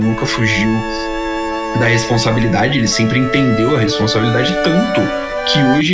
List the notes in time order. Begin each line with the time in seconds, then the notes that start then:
0.00 A3 E4 C#5 A5
2.90 A4 E5
3.88 D4 D5 F#5
4.82 C#4 B4
5.32 B3 G5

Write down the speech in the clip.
nunca fugiu da responsabilidade, ele sempre entendeu a responsabilidade tanto que hoje